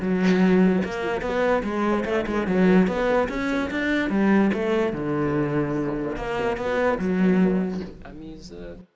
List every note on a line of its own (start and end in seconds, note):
0.00 0.82 F#3
0.84 1.21 A#3
1.21 1.62 B3
1.63 2.04 G#3
2.05 2.25 A3
2.26 2.47 G#3
2.47 2.87 F#3
2.87 3.28 B3
3.28 3.69 C#4
3.70 4.09 D4
4.09 4.51 G3
4.53 4.93 A3
4.93 6.16 D3
6.16 6.57 A#3
6.57 6.98 B3
6.98 7.80 F#3